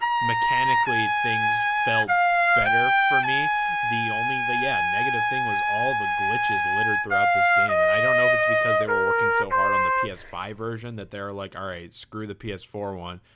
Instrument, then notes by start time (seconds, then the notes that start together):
trumpet
0.00 A#5
0.86 G#5
2.08 F5
2.65 G5
3.23 G#5
7.10 F5
7.68 D#5
8.88 A#4
9.51 C5